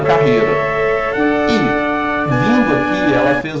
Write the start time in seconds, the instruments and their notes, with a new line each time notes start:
0.00 tuba A3, cello A4, saxophone C#5, trumpet E5
1.12 tuba D4, saxophone D5, trumpet F#5
2.29 tuba B3, cello D4, trumpet G#5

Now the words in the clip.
carreira. E vindo aqui, ela fez